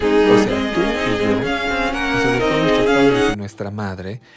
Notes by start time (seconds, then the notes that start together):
0.00 G#3 C4 D#4 G#4
0.24 G3 A#3
0.46 G#3 C4 G#4 D#5
0.72 A#3 C#4
0.94 C4 D#4
1.19 G#3 C4
1.42 C#4 F5
1.70 C4
1.92 A#3 A#4 F#5
2.39 C4 D#4 D#5
2.64 G#4
2.86 C#4 F5
3.10 D#4 F#5